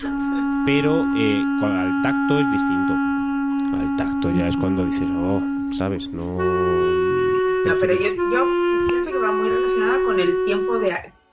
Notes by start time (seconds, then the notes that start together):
0.00 C#4
6.36 F#4
8.15 F4
9.07 F#4